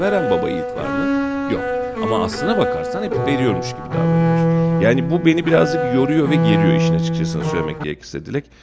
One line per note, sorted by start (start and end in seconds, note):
0.00 0.78 B3
0.81 1.56 C#4
1.56 1.94 B3
1.94 2.33 A3
2.34 3.12 B3
3.14 3.92 B2
3.92 5.48 E3
5.50 6.25 B3
6.25 7.42 E3
7.43 7.82 D#3